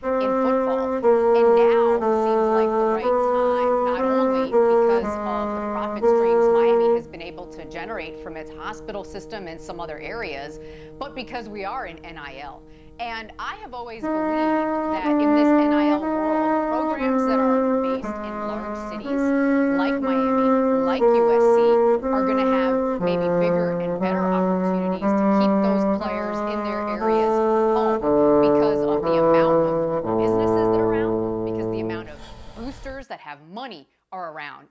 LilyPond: \new Staff \with { instrumentName = "bassoon" } { \time 4/4 \tempo 4 = 60 c'4 ais4 a4 b4 | c'8 ais8 gis4 ais4 dis4~ | dis1~ | dis2 dis'4 d'4 |
dis'4 c'4 gis4 cis'4 | c'4 ais4 c'4 f4 | fis4 g4 gis4 a4 | d4 e4 a,2 | }